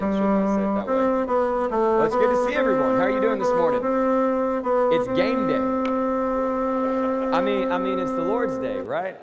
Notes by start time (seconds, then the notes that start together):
0.00 G3
0.86 C4
1.26 B3
1.70 A3
2.10 B3
2.54 C4
3.38 B3
3.81 C4
4.63 B3
5.05 C4